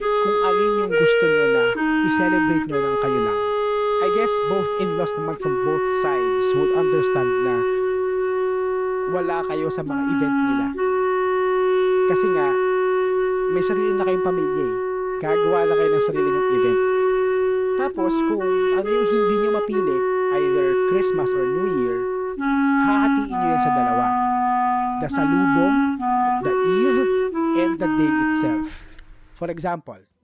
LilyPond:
\new Staff \with { instrumentName = "clarinet" } { \time 4/4 \tempo 4 = 67 gis'4 ais'4 dis'4 gis'4~ | gis'2 fis'2~ | fis'2. cis'4 | fis'1~ |
fis'4 gis'4 fis'2 | e'8 fis'8 gis'4 fis'2~ | fis'4 cis'4 b2 | cis'4 b8 fis'4 e'8 dis'4 | }